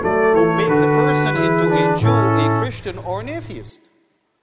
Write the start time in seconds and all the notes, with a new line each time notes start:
0.00 F#3 A3 A4 D5
0.33 E3 C#5
0.67 D3 F#4 B4
1.32 E3 E4 G#4
1.68 D4
1.99 A2 C#4 E4 A4